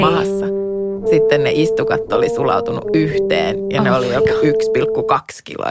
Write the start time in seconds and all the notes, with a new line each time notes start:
0.00 G3
1.02 A3
2.09 A#3
2.83 G#3
3.10 G3
4.15 A3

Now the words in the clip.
mahassa. Sitten ne istukat oli sulautunut yhteen ja ne Oh oli joku 1,2 kiloa.